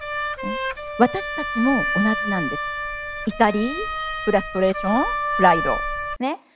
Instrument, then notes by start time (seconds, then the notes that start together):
oboe
0.00 D5
0.37 C5
0.76 D5
3.29 D#5
4.73 D5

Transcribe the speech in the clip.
ね、私たちも同じなんです。怒り、フラストレーション、プライド、ね、